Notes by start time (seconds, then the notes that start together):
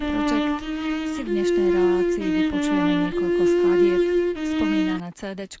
0.00 D4
0.61 D#4
1.26 F4
2.20 D#4
2.51 D4
3.11 F4
4.35 D#4